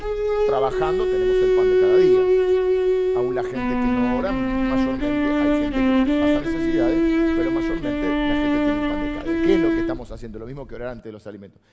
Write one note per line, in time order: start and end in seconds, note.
0.00 0.70 G#4
0.70 3.54 F#4
3.54 4.25 B3
4.27 4.98 C4
5.00 5.71 D4
5.72 6.06 C4
6.06 6.42 D4
6.43 7.81 E4
7.81 9.24 D4
9.25 9.96 E4